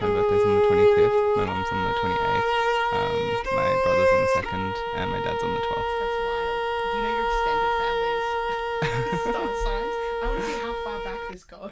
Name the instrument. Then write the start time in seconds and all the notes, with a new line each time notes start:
violin
0.00 G#4
1.47 A#4
3.44 C5
4.44 A#4